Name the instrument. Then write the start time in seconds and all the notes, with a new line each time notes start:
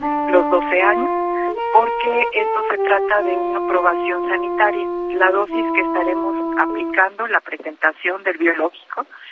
saxophone
0.00 D4
0.77 F4
1.54 A#4
2.34 A4
2.72 G4
3.14 F4
5.45 E4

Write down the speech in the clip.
los 12 años? Porque esto se trata de una aprobación sanitaria. La dosis que estaremos aplicando, la presentación del biológico,